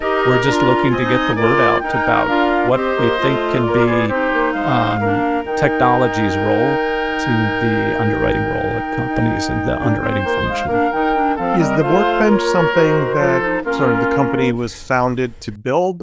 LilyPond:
<<
  \new Staff \with { instrumentName = "flute" } { \time 4/4 \tempo 4 = 132 dis''4 ais''4 gis''2 | g''4 f''4 dis''2 | d''4 c''4 f''2 | g''1~ |
g''1~ | g''2. f''4 | g''4 f''8 dis''8 f''4 cis''4 | c''2 ais'2 | }
  \new Staff \with { instrumentName = "oboe" } { \time 4/4 ais'2 dis''4 d''4 | ais'2 c''2 | ais'8 gis'8 g'4 c''4 ais'4~ | ais'1~ |
ais'1~ | ais'2 c''4. ais'8~ | ais'4 a'8 ais'8 c''4 ais'4~ | ais'4 a'4 f'2 | }
  \new Staff \with { instrumentName = "clarinet" } { \time 4/4 g'4 f'4~ f'16 dis'8. f'4 | dis'4 f'4 g'4 f'4~ | f'4 dis'2 d'4 | dis'1~ |
dis'1~ | dis'2.~ dis'8 d'8 | dis'8 d'8 c'4 f'2 | fis'4 f'8 dis'8 cis'2 | }
  \new Staff \with { instrumentName = "bassoon" } { \time 4/4 dis'4 d'4 c'4 ais4 | dis'4 d'4 c'8 ais8 a4 | ais8 b8 c'8 ais8 gis4 ais4 | dis1~ |
dis1 | dis'4. d'8 c'8 ais8 gis8 ais8 | dis4 f8 g8 a4 ais4 | dis4 f4 ais2 | }
>>